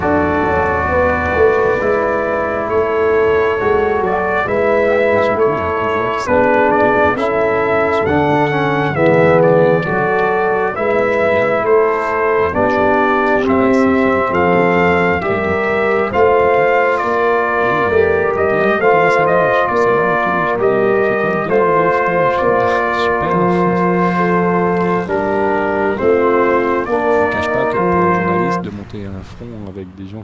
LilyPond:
<<
  \new Staff \with { instrumentName = "trumpet" } { \time 4/4 \tempo 4 = 67 d''2. cis''4~ | cis''8 d''8 e''4 cis''4 b'8 d''8 | e''4 fis''4 e''8 d''4. | e''4 c''4 d''4 e''4 |
f''4 e''4 f''4 d''4~ | d''8 dis''8 f''8 dis''8 d''4 dis''4 | c''4 d''4 c''2 | ais'4 c''4 d''4 c''4 | }
  \new Staff \with { instrumentName = "horn" } { \time 4/4 a'4 b'2 a'4~ | a'4 b'4 a'4 gis'4 | a'2 gis'4 a'4 | b'4 a'4 g'2 |
a'4 ais'4 c''4 ais'4~ | ais'4 c''4 ais'2 | c''4. ais'4. a'4 | g'4 f'4 ais'2 | }
  \new Staff \with { instrumentName = "trombone" } { \time 4/4 fis'2 e'2 | fis'4 e'2 d'4 | e'4 d'8 cis'8 b4 fis'4 | e'2 d'4 c'4~ |
c'4 g'4 f'2 | g'4 f'2 g'4 | f'1 | d'4 c'4 d'8 dis'8 f'4 | }
  \new Staff \with { instrumentName = "tuba" } { \time 4/4 d'8 cis'8 b8 a8 gis4 a4 | gis8 fis8 gis4 a4 b4 | cis'4 d4 e4 fis4 | gis4 a4 b4 c'4 |
f4 g4 a4 ais4 | a8 g8 a4 ais4 g4 | a4 ais4 f2 | g4 a4 ais4 f4 | }
>>